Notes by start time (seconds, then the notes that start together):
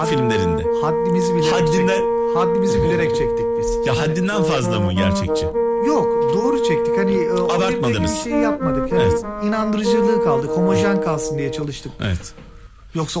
0.00 A3
0.61 A#3
4.31 D#3
4.61 F3
4.94 G3
5.25 D#3
5.52 A#3
7.95 D#4
8.29 D4
8.58 C4
8.89 A#3
9.21 G#3
9.82 A#3
10.44 D#3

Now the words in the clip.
Had- filmlerinde. Haddimizi bilerek Haddinden- çektik. Haddimizi bilerek çektik biz. Ya haddinden fazla mı gerçekçi? Yok doğru çektik. Hani e, Abartmadınız. Gibi şey yapmadık. Hani Evet. inandırıcılığı kaldı. Homojen kalsın diye çalıştık. Evet. Yoksa